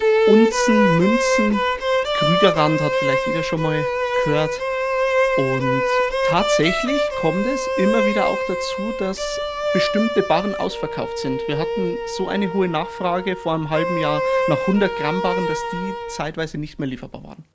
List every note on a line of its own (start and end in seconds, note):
0.00 0.51 A4
0.51 0.99 B4
0.99 1.50 C5
1.52 1.78 B4
1.80 2.04 C5
2.04 2.54 D5
2.54 3.55 C5
3.57 4.58 B4
4.58 5.60 C5
5.60 6.10 B4
6.10 6.35 C5
6.36 6.61 D5
6.62 6.86 E5
6.86 7.10 D5
7.10 9.13 C5
9.16 10.68 D5
10.68 13.73 A#4
13.73 14.74 C5
14.74 16.26 A#4